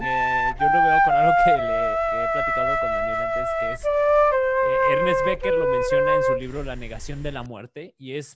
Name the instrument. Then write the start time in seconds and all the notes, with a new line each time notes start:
flute
0.00 A5
0.59 G5
1.09 F5
1.56 E5
3.83 D5
4.31 C5
5.42 B4
5.89 C5